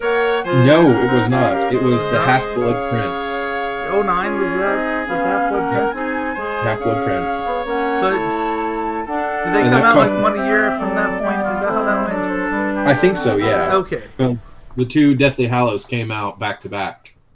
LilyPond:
<<
  \new Staff \with { instrumentName = "flute" } { \time 4/4 \tempo 4 = 139 fis''4 gis''4 fis''4 f''4 | dis''2 f''2~ | f''4.~ f''16 cis''4 dis''4 f''16~ | f''8. fis''4 gis''2 f''16~ |
f''4.~ f''16 fis''4 a''4~ a''16~ | a''4 fis''2 d''4 | e''4 d''2 c''4 | d''8 c''8 b'4 a'4 g'4 | }
  \new Staff \with { instrumentName = "oboe" } { \time 4/4 cis''4 c''4 ais'4 gis'8 ais'8 | c''2 cis''2~ | cis''4.~ cis''16 gis'2~ gis'16~ | gis'8. ais'4 gis'4 c''4 cis''16~ |
cis''1~ | cis''4 a'2 b'4 | g'4 a'4 g'8 f'8 e'4 | a'4. g'4 fis'8 e'4 | }
  \new Staff \with { instrumentName = "clarinet" } { \time 4/4 ais'4 f'8 dis'8 cis'8 dis'8 f'8 g'8 | gis'1~ | gis'4.~ gis'16 f'4 dis'4 cis'16~ | cis'4.~ cis'16 dis'4 gis'4~ gis'16~ |
gis'4.~ gis'16 cis'4 e'4~ e'16~ | e'4 d'2. | c'2 b4 c'4 | d'2~ d'8 c'8 b4 | }
  \new Staff \with { instrumentName = "bassoon" } { \time 4/4 ais4 f4 ais8 c'8 cis'4 | gis2 cis2~ | cis4.~ cis16 cis'4 c'4 b16~ | b8. ais4 c'4 gis4 cis'16~ |
cis'4~ cis'16 b8 ais4 a4~ a16~ | a4 d'4 d4 g4 | c'4 fis4 g4 a8 g8 | fis4 g4 d4 e4 | }
>>